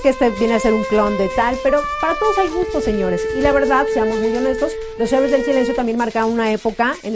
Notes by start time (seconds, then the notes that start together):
0.00 C5
1.66 D5
2.50 A4
4.98 A#4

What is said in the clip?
que este viene a ser un clon de tal, pero para todos hay gustos, señores. Y la verdad, seamos muy honestos, los héroes del silencio también marcaron una época en